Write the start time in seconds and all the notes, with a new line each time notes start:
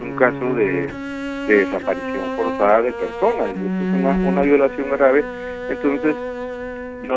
0.00 C#3
0.91 C#4
1.81 C4
2.69 A#3
3.55 F#3
4.46 B3